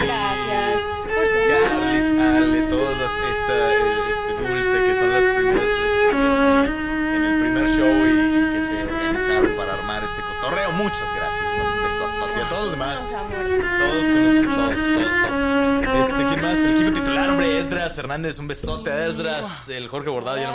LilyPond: \new Staff \with { instrumentName = "cello" } { \time 4/4 \tempo 4 = 108 gis'2 a'4 dis'4~ | dis'4 gis'2. | fis'2 gis'4 cis'4 | dis'1 |
e'8 fis'8 gis'2.~ | gis'1 | fis'8 f'8 dis'4 cis'8 dis'8 f'8 cis'8~ | cis'8 c'8 cis'8 dis'4 cis'4. | }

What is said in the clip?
Gracias por su amor. Carlis, Ale, todos los, esta, eh, este Dulce, que son las primeras tres que estuvieron ahí en el primer show y, y que se organizaron para armar este cotorreo. Muchas gracias, les mando un beso a todos y a todos los demás. Unos amores. Todos con los que, todos, todos, todos. Este, ¿quién más? El equipo titular, hombre, Esdras Hernández, un besote a Esdras, el Jorge Bordado, ya lo